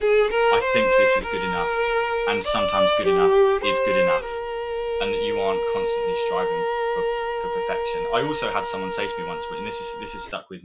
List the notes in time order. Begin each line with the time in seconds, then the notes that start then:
0.00 G#4
0.30 A#4
0.60 C5
1.22 A#4
2.44 D5
3.04 G4
3.61 C5
4.21 A#4